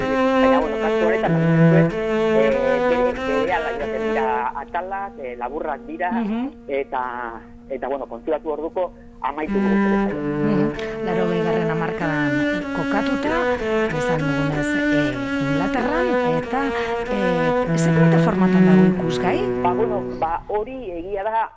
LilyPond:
\new Staff \with { instrumentName = "cello" } { \time 4/4 \tempo 4 = 95 c'4 a4 e4 a4 | b4 c'8 ais8 a4 ais4~ | ais1~ | ais2. g4 |
d4 a2 d'4 | cis'4 b8 a8 b8 cis'8 d'4 | cis'4 b4 ais4 b4 | e4 fis4 b,2 | }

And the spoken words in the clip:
horiekin. Baina, bueno, kasu honetan, badin zuet, e, bere, bere ala joaten dira atalak, e, laburrak dira, Mhm. eta, eta, bueno, konturatu orduko, amaitu dugu telesaia. Mhm. Laro gehigarren amarkadan kokatuta, esan dugunez e, Inglaterran, eta e, ze plataformatan dago ikusgai? Ba, bueno, ba, hori egia da,